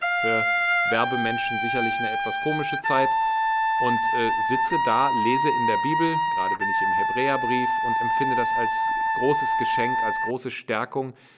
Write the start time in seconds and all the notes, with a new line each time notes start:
0.01 F5
0.93 G5
2.83 A5
4.69 A#5
6.59 A5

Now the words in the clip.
Für Werbemenschen sicherlich eine etwas komische Zeit und äh, sitze da, lese in der Bibel, gerade bin ich im Hebräerbrief und empfinde das als großes Geschenk, als große Stärkung